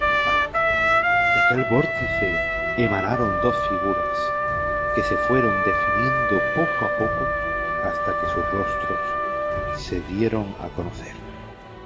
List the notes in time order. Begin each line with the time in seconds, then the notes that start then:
0.00 D5
0.53 E5
1.02 F5
1.57 E5
3.12 D5